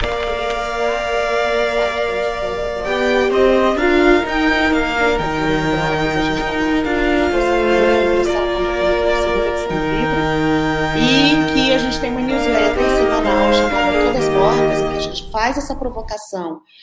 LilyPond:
<<
  \new Staff \with { instrumentName = "violin" } { \time 4/4 \tempo 4 = 127 f''1~ | f''2 g''4 dis''4 | f''4 g''4 f''4 g''4~ | g''2~ g''8 f''4.~ |
f''4. d''2~ d''8~ | d''8 g''2.~ g''8~ | g''2 f''4 dis''4 | f''2 dis''2 | }
  \new Staff \with { instrumentName = "violin" } { \time 4/4 d''1~ | d''2. c''4 | ais'1~ | ais'2.~ ais'8 c''8~ |
c''4. ais'2~ ais'8~ | ais'1~ | ais'2~ ais'8 gis'8 g'4 | c''4 ais'8 gis'8 g'2 | }
  \new Staff \with { instrumentName = "viola" } { \time 4/4 ais'1~ | ais'2 g'2 | f'4 dis'4. d'8 dis'4~ | dis'2~ dis'8 f'4.~ |
f'1~ | f'8 dis'2.~ dis'8~ | dis'2 d'4 dis'4~ | dis'4 d'4 ais2 | }
  \new Staff \with { instrumentName = "cello" } { \time 4/4 ais1~ | ais2 b4 c'4 | d'4 dis'4 ais4 dis4~ | dis4. dis'4 d'4 a8~ |
a4. ais2~ ais8~ | ais8 dis2.~ dis8~ | dis2 ais4 c'8 ais8 | gis4 ais4 dis2 | }
>>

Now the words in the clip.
o livro está à venda no site da editora, Drops Editora. É, então procurem o Drops, a gente está na, na, na, nossa primeira reimpressão, então já estamos na segunda edição do livro e que a gente tem uma newsletter semanal chamada Todas Mortas, em que a gente faz essa provocação